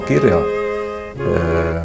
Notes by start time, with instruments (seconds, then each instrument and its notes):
0.00 tuba G#3, clarinet G#4, violin C5, flute D#5
1.15 tuba C#3, clarinet F4, violin G#4, flute C#5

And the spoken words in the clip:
kirja, eh,